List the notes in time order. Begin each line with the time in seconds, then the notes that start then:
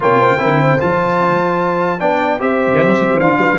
0.00 A#3 F4 C#5 G5
0.20 C5
0.38 C4 E4 A#4
0.61 C5
0.78 F3 F4 A5
1.99 B3 D4 D5 G5
2.39 C4 G4 C5 E5
3.19 D4 F4 F5
3.39 B4